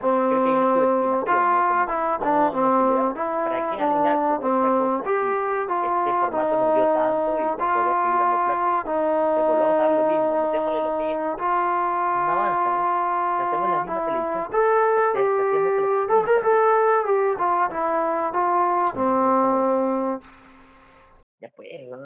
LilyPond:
\new Staff \with { instrumentName = "trombone" } { \time 4/4 \tempo 4 = 95 c'2 f'4 e'8 d'8 | c'4 e'4 d'4 c'4 | g'4 f'4 dis'2 | f'2 dis'2~ |
dis'2 f'2~ | f'2 e'4 a'4 | g'4. a'16 ais'16 a'4 g'8 f'8 | e'4 f'4 c'2 | }